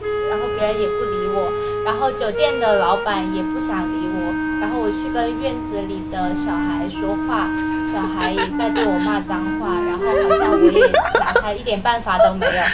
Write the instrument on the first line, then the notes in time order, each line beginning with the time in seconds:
clarinet
0.00 G#4
2.31 A#4
3.09 D#4
6.16 D4
6.91 D#4
8.47 D4
9.23 D#4
9.62 F4
9.98 G4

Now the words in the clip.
然后别人也不理我，然后酒店的老板也不想理我，然后我去跟院子里的小孩说话，小孩也在对我骂脏话，然后好像我也拿他一点办法都没有。